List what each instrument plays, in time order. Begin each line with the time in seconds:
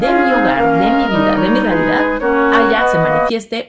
0.00 bassoon C#4, clarinet F4, oboe G#4, flute F5
0.27 bassoon C4, clarinet D#4
0.54 bassoon A#3, clarinet C#4, oboe A#4
0.82 bassoon G#3
1.08 bassoon G3, clarinet D#4, flute D#5
1.36 flute C#5
1.65 bassoon G#3, oboe G#4, flute B4
2.19 bassoon A#3, clarinet C#4, oboe F#4, flute C#5
2.75 clarinet B3, bassoon B3, flute D#5
3.05 clarinet A#3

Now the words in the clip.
de mi hogar, de mi vida, de mi realidad, allá se manifieste